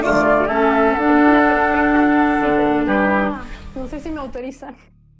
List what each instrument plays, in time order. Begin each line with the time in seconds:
0.00 bassoon D3, clarinet A3, oboe F4, flute D5
0.47 bassoon A3, clarinet C#4, oboe A4, flute E5
0.96 bassoon D4, clarinet D4, flute F#5
2.39 bassoon D3
2.86 bassoon G3, oboe G4, flute B4